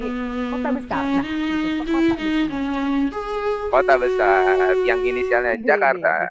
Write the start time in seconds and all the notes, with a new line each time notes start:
0.00 B3
0.92 C#4
1.23 D#4
1.86 E4
2.17 D#4
2.49 C#4
3.11 G#4
3.72 F#4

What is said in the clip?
kota besar dah, gitu. Kota besar. Kota besar yang inisialnya Iya, Jakarta.